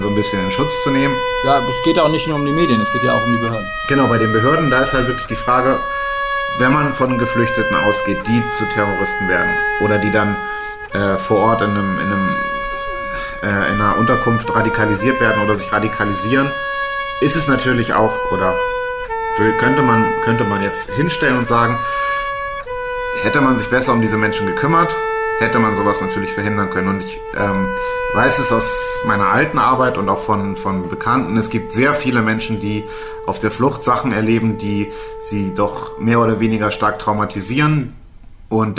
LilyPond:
\new Staff \with { instrumentName = "oboe" } { \time 4/4 \tempo 4 = 51 b'2 cis''4 dis''4~ | dis''8 cis''4. c''4 gis'4~ | gis'4~ gis'16 cis''2~ cis''16 d''8~ | d''16 ais'8 c''8 cis''2 b'8.~ |
b'16 a'4. b'8 cis''4 b'8.~ | b'16 a'2. b'8.~ | b'4~ b'16 a'2~ a'8.~ | a'1 | }